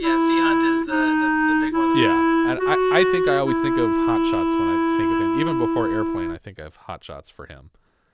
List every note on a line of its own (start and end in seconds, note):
0.00 0.85 E4
0.86 1.70 D#4
1.70 2.55 E4
2.56 3.40 F#4
3.43 6.36 E4